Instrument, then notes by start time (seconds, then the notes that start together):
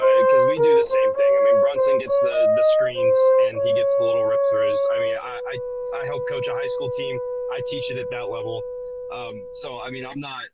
horn
0.00 C5
0.56 A#4
0.89 C5
1.15 C#5
1.74 C5
2.06 C#5
2.31 D#5
2.94 C5
3.53 C#5
5.22 B4